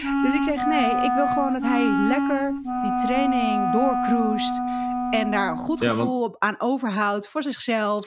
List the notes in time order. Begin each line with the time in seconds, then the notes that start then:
0.00 C#4
0.53 B3
1.58 C#4
2.61 B3